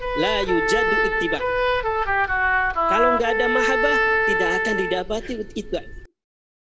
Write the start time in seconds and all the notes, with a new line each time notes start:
0.00 B4
0.46 A4
1.39 B4
1.83 A4
2.06 G4
2.27 F#4
2.74 E4
3.22 A4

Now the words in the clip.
la yujadu ittiba. Kalau nggak ada mahabbah, tidak akan didapati ittiba.